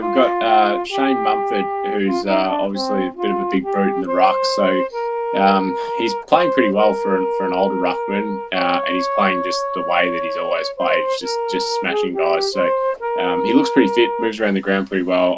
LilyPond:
\new Staff \with { instrumentName = "saxophone" } { \time 4/4 \tempo 4 = 134 f'2 g'2~ | g'8 f'8 dis'8 d'8 c'4 f'4 | g'4 c''2 ais'4~ | ais'2 c''4 ais'4~ |
ais'2. cis''4~ | cis''1 | c''4 ais'4. gis'8 g'4 | c''4 ais'2. | }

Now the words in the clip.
we've got uh, Shane Mumford, who's uh, obviously a bit of a big brute in the ruck. So um, he's playing pretty well for an, for an older ruckman, uh, and he's playing just the way that he's always played, just just smashing guys. So um, he looks pretty fit, moves around the ground pretty well